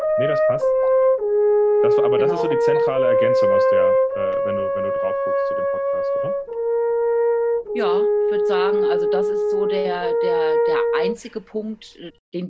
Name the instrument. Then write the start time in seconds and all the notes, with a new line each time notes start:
horn
0.00 D#5
0.59 C5
1.18 G#4
2.35 A#4
2.93 C5
4.10 C#5
6.47 A#4
7.65 G#4
10.01 A#4